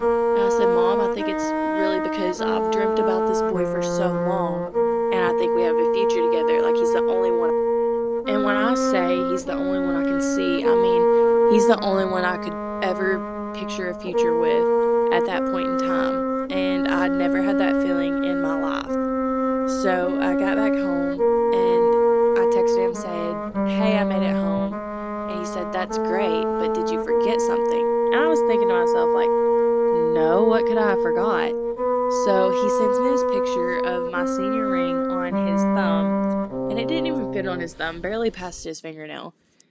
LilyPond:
\new Staff \with { instrumentName = "bassoon" } { \time 4/4 \tempo 4 = 51 ais4 dis'4 a4 f4 | ais2. c'4 | cis'4 ais4 gis2 | ais4 c'4 cis'2 |
c'4 cis'4 ais4. gis8 | g4 gis4 a4 ais4~ | ais2. b4~ | b4 c'4 g4 c4 | }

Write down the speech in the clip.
And I said, Mom, I think it's really because I've dreamt about this boy for so long. And I think we have a future together. Like, he's the only one and when I say he's the only one I can see, I mean he's the only one I could ever picture a future with at that point in time. And I'd never had that feeling in my life. So I got back home and I texted him saying, Hey, I made it home. And he said, That's great, but did you forget something? And I was thinking to myself, like, no, what could I have forgot? So he sends me this picture of my senior ring on his thumb and it didn't even fit on his thumb, barely past his fingernail.